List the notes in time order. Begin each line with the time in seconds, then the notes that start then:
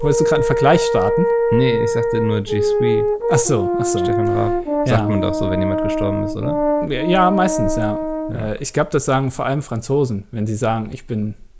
0.00 A#4
2.46 G#4
3.20 A#4
3.45 F4
4.65 D4
4.92 D#4
6.39 D4
6.89 D#4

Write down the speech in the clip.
Wolltest du gerade einen Vergleich starten? Nee, ich sagte nur G Sui, Ach so, ach so. Stefan Raab. Ja. Sagt man doch so, wenn jemand gestorben ist, oder? Ja, meistens, ja. Ja. Äh, ich glaube, das sagen vor allem Franzosen, wenn sie sagen, ich bin